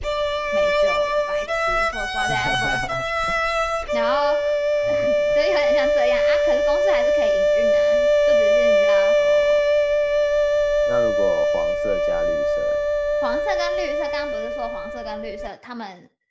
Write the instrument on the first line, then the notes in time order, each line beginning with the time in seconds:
violin
0.03 D5
1.47 E5
1.92 F#5
2.88 E5
3.87 D5